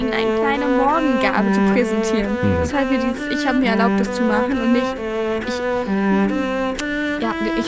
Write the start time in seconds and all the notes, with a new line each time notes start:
0.00 A3
0.54 B3
0.90 C4
1.35 G3
1.78 A3
2.25 B3
2.71 C4
3.17 D4
3.63 G3
4.05 B3
4.52 C4
4.96 A3
5.43 B3
5.86 G3
6.29 C4
6.78 D4
7.21 E4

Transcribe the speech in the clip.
Ihnen eine kleine Morgengabe zu präsentieren. Hm. Deshalb wir dieses, ich habe mir erlaubt, das zu machen und nicht, ich, ja, ich